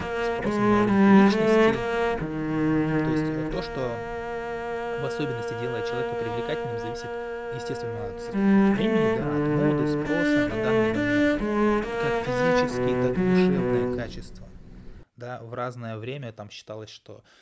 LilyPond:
\new Staff \with { instrumentName = "cello" } { \time 4/4 \tempo 4 = 137 ais4 gis4 g4 a4 | ais4 dis2. | ais1~ | ais1~ |
ais2. g4 | a4 d2 d'4 | a4 d'4 gis4 ais4 | b4 b,4 fis4 b,4 | }